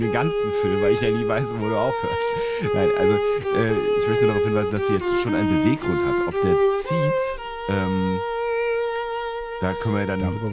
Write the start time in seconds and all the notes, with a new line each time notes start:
0.01 G#4
1.60 A#4
2.62 G#4
3.43 G4
3.67 G#4
4.76 G4
5.00 F4
5.26 D#4
5.82 F4
6.32 G4
6.84 C5
7.37 A#4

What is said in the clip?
den ganzen Film, weil ich ja nie weiß, wo du aufhörst. Nein, also äh, ich möchte nur darauf hinweisen, dass sie jetzt schon einen Beweggrund hat. Ob der zieht, ähm, da können wir dann... Darüber